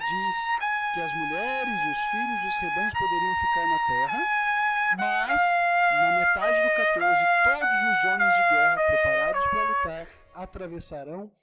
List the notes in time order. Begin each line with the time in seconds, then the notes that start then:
0.00 A#5
0.60 G#5
2.94 A#5
4.08 G#5
4.98 F#5
5.28 F5
6.40 D#5
7.00 F5
7.60 F#5
8.18 F5
8.76 D#5
9.33 C#5